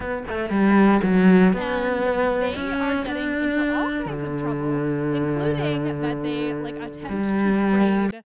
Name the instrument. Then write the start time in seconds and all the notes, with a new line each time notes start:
cello
0.00 B3
0.28 A3
0.49 G3
1.02 F#3
1.53 B3
2.55 C#4
3.06 D4
4.05 D3
7.08 G3